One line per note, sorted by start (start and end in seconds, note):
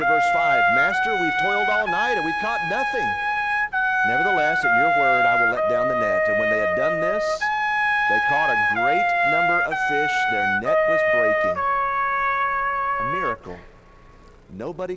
0.00 0.90 F5
0.90 1.83 F#5
1.85 3.70 G#5
3.71 4.62 F#5
4.62 5.55 F5
5.56 7.39 D#5
7.39 8.75 G#5
8.75 9.68 F5
9.70 10.62 F#5
10.64 11.55 D#5
11.55 13.40 C#5